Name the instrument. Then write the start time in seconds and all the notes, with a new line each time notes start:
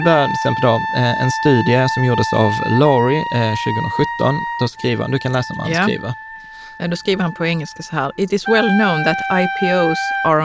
trumpet
0.00 A5
2.83 A#5
4.69 A5
8.44 G5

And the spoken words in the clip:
börjar till exempel då, eh, en studie som gjordes av Laurie eh, 2017, då skriver han, du kan läsa vad han Ja. skriver. Eh, Då skriver han på engelska så här. It is well known that IPOs are